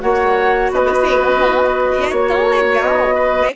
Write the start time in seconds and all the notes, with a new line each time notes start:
0.00 A#3 F#4 C#5 F#5
0.70 B3 B4 D#5
2.10 A#3 C#5
2.81 B3 D#5
3.14 B4